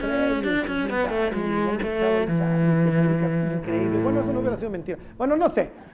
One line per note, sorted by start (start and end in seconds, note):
0.00 0.44 C#4
0.44 0.66 D4
0.67 0.89 C#4
0.89 1.09 B3
1.09 1.32 A3
1.33 1.79 G#3
1.82 2.27 A3
2.27 3.63 E3
3.64 4.55 A2